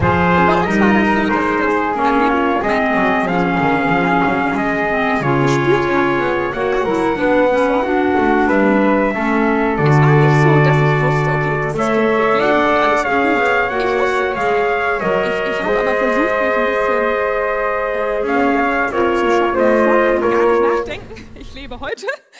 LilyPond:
<<
  \new Staff \with { instrumentName = "trumpet" } { \time 4/4 \tempo 4 = 92 c''4 dis''4 c''4 cis''4 | dis''4 f''2 dis''4 | cis''2 fis''2~ | fis''4 e''2 d''4~ |
d''2 e''4 fis''4 | f''4 fis''4 f''4 dis''4~ | dis''1 | f''4 cis''4 dis''4 cis''4 | }
  \new Staff \with { instrumentName = "flute" } { \time 4/4 gis'4 ais'4. gis'4 f'8 | gis'1~ | gis'2 cis''8 ais'8 b'4 | fis'4 b'4 a'2~ |
a'2 cis''4 d''4 | cis''1 | c''1 | cis''4 f'4 c''4 ais'4 | }
  \new Staff \with { instrumentName = "clarinet" } { \time 4/4 f'4 dis'2 cis'4 | c'4 cis'2~ cis'8 c'8 | f'2 fis'8 e'8 d'8 cis'8 | d'2 cis'4 fis'4~ |
fis'2 a'2 | gis'4 fis'4 gis'4 ais'4 | gis'1~ | gis'4 ais'4 f'2 | }
  \new Staff \with { instrumentName = "double bass" } { \time 4/4 f4 g4 gis4 ais4 | gis8 fis8 f8 dis8 f8 fis8 gis4 | cis4 cis'8 b8 ais8 fis8 b4~ | b8 a8 g4 a4 d4~ |
d2 a4 d'4 | cis'8 b8 ais4 gis4 fis4 | gis1 | cis'4 c'8 ais8 a4 ais4 | }
>>